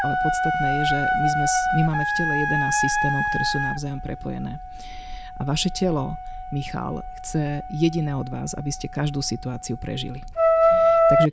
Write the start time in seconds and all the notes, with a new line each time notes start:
0.00 F#5
1.92 G#5
3.75 F#5
10.35 E5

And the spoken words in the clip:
ale podstatné je, že my, sme, my máme v tele 11 systémov, ktoré sú navzájom prepojené. A vaše telo, Michal, chce jediné od vás, aby ste každú situáciu prežili. Takže